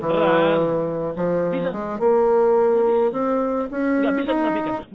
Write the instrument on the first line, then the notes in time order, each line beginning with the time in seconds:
bassoon
0.00 E3
1.16 F3
1.72 G#3
1.99 A#3
3.12 C4
3.70 C#4
4.25 D#4